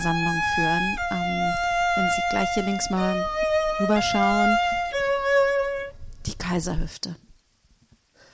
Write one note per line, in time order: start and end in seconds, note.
0.00 0.97 G#5
0.97 2.94 F5
2.97 3.95 D#5
3.95 4.92 F5
4.92 5.90 C#5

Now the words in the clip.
Sammlung führen. Ähm, wenn Sie gleich hier links mal rüberschauen, die Kaiserhüfte.